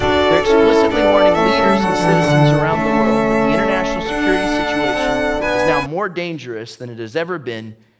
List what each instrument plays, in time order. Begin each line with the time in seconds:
0.00 double bass D4, horn F#4, flute A4, violin D5
0.44 double bass C#4, horn E4, violin A4
0.90 double bass B3, horn D4, violin D5
1.34 double bass A3, horn C#4, violin E5
1.60 double bass G3
1.79 double bass F#3, horn D4, violin F#5
2.01 double bass E3
2.25 double bass D3
2.70 double bass A3, horn C#4, violin E5
4.06 double bass D4, horn D4, violin F#5
4.93 double bass C4
5.40 double bass B3, flute B4, violin G#5